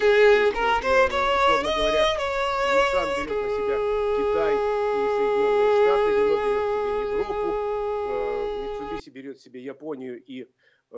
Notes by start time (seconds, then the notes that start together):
0.00 G#4
0.54 A#4
0.82 C5
1.10 C#5
1.63 D#5
2.18 C#5
3.27 G#4